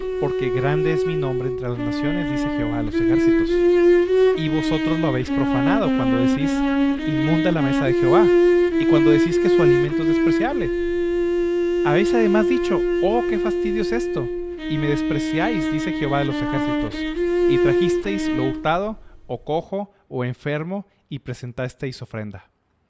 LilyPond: \new Staff \with { instrumentName = "viola" } { \time 4/4 \tempo 4 = 103 fis'2. d'4~ | d'4 e'4 f'4 fis'8 dis'8~ | dis'4 cis'4 c'4 cis'4 | dis'4 cis'8 f'4. e'4 |
f'4 e'4 f'2~ | f'1~ | f'4 dis'2. | d'4 dis'8 f'4. dis'4 | }